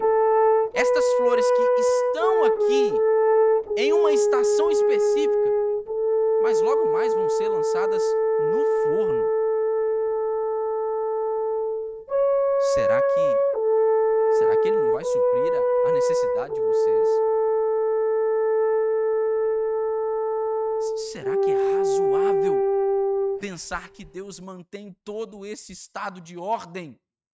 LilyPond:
\new Staff \with { instrumentName = "horn" } { \time 4/4 \tempo 4 = 82 a'4 b'2 a'8 gis'8 | a'4 gis'2. | a'1~ | a'1~ |
a'8 cis''2 a'4.~ | a'8 b'2 a'4.~ | a'1~ | a'4 g'2. | }